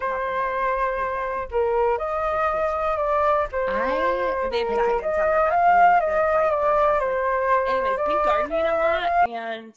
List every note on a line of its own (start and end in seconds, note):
0.00 1.48 C5
1.51 1.97 A#4
1.97 2.97 D#5
2.97 3.47 D5
3.51 4.50 C5
4.50 5.00 A#4
5.01 5.50 D#5
5.50 6.00 F5
6.00 6.50 D#5
6.50 6.99 D5
6.99 7.97 C5
7.97 8.47 D5
8.50 9.00 E5
9.01 9.26 F5